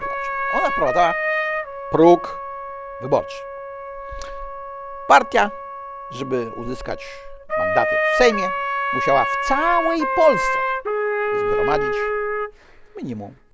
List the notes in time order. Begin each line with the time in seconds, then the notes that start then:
0.00 C#5
0.84 D#5
1.64 C#5
7.49 D#5
8.31 C#5
9.99 C5
10.85 G#4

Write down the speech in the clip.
wyborczą. Ona wprowadzała próg wyborczy. Partia, żeby uzyskać mandaty w Sejmie, musiała w całej Polsce zgromadzić minimum